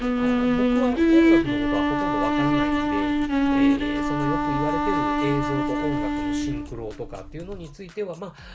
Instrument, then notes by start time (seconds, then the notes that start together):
viola
0.00 B3
0.97 E4
1.44 D4
3.29 C#4
3.79 D4